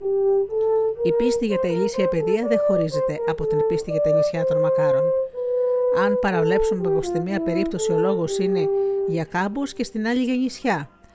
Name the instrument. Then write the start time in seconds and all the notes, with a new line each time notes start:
horn
0.00 G4
0.48 A4
0.96 A#4
1.49 C5
1.68 A#4
1.93 C5
2.18 A4
2.41 D5
2.90 C5
3.16 A#4
3.37 A4
3.88 D5
4.33 C5
5.33 B4
6.30 A4
6.78 G4
7.02 F4
7.26 E4
7.75 A4
8.25 G4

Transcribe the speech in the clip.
Η πίστη για τα ηλίσια παιδεία δεν χωρίζεται από την πίστη για τα νησιά των μακάρων. Αν παραβλέψουμε πως στη μία περίπτωση ο λόγος είναι για κάμπους και στην άλλη για νησιά